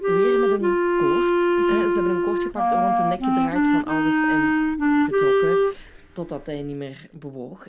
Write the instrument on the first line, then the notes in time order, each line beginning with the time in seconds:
clarinet
0.00 G4
0.60 F4
2.54 A#3
3.18 C4
3.50 D4
3.85 D#4
4.77 D4
5.09 G4